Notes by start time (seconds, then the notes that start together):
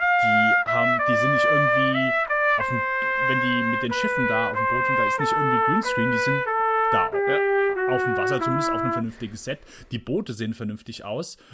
0.00 F5
0.66 E5
0.99 D5
1.94 E5
2.28 D5
2.59 C5
3.89 B4
4.54 C5
5.18 A4
5.84 B4
6.46 A4
7.13 G4
7.75 F#4
8.40 E4